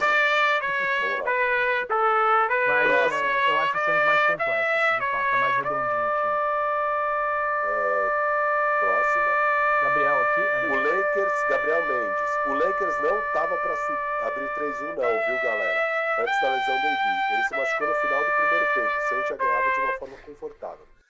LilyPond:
\new Staff \with { instrumentName = "trumpet" } { \time 4/4 \tempo 4 = 96 d''4 cis''4 b'4 a'4 | b'4 cis''4 d''4 e''4 | cis''4 d''2.~ | d''1~ |
d''1~ | d''1 | e''2 g''2 | e''8 d''2~ d''8 c''4 | }